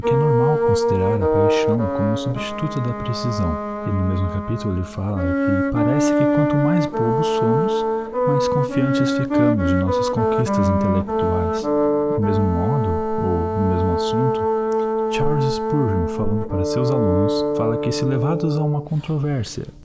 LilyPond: \new Staff \with { instrumentName = "bassoon" } { \time 4/4 \tempo 4 = 102 ais2 dis4 cis4 | gis1~ | gis8. cis'4 d'2 a16~ | a4.~ a16 b4 cis'4 d'16~ |
d'16 cis'8 b8 a8 g4 a4 d16~ | d8. a2.~ a16~ | a1 | d1 | }